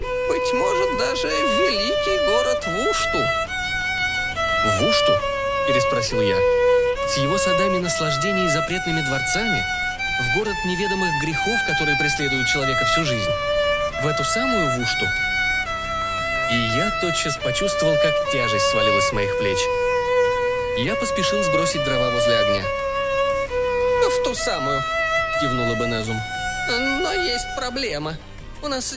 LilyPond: \new Staff \with { instrumentName = "violin" } { \time 4/4 \tempo 4 = 69 b'4. cis''8 d''4 e''4 | fis''4 e''8 d''8 cis''4 b'4 | cis''4 e''4 fis''4. g''8 | a''4 g''4 fis''8 e''8 d''4 |
e''4 fis''4 e''2 | d''4 cis''4 b'2 | cis''4 d''4 cis''4 b'4 | e''2 fis''2 | }